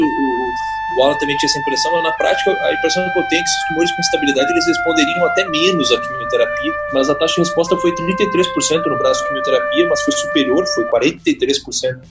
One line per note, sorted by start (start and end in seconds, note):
0.00 2.18 A5
2.18 4.36 G5
4.37 5.45 F5
5.45 7.63 D5
7.66 8.74 C5
8.74 10.92 D5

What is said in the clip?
o, o o Alan também tinha essa impressão, mas na prática a impressão que eu tenho é que esses tumores com estabilidade eles responderiam até menos à quimioterapia, mas a taxa de resposta foi 33% no braço quimioterapia, mas foi superior, foi 43%